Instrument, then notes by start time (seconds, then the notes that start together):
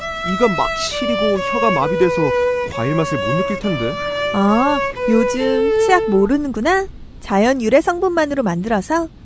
violin
0.00 E5
0.91 D5
1.36 C#5
1.80 B4
2.71 C#5
3.63 D5
4.48 C#5
4.95 B4
5.38 A4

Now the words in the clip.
이가 막 시리고 혀가 마비돼서 과일 맛을 못 느낄 텐데. 아, 요즘 치약 모르는구나? 자연 유래 성분만으로 만들어서